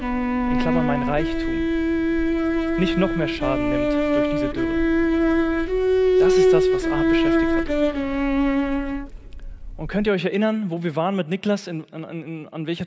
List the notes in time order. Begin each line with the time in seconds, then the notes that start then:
0.00 B3
1.18 E4
3.39 D4
4.56 E4
5.67 F#4
6.81 E4
7.67 D4
7.93 C#4